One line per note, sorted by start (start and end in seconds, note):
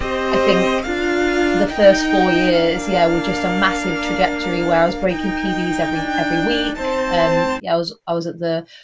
0.00 0.85 C4
0.00 0.83 G4
0.00 0.83 C5
0.00 0.82 D#5
0.82 1.71 D4
0.82 1.66 F4
0.82 6.75 A#4
0.82 1.66 F5
1.66 2.50 D#4
1.66 2.55 D#4
1.66 2.52 G5
2.52 5.08 A#3
2.52 5.07 D4
2.52 5.06 F5
5.08 7.60 D#4
5.08 5.93 D#4
5.08 6.74 G5
5.93 6.77 D4
6.74 7.60 C4
6.74 7.60 C5
6.74 7.59 A5